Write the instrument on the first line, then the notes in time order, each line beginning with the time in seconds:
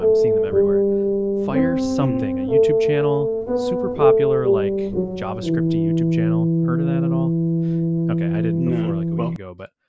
tuba
0.00 A3
0.51 G3
1.53 C4
2.48 A3
3.47 B3
3.98 A3
4.43 G3
4.94 F#3
5.42 E3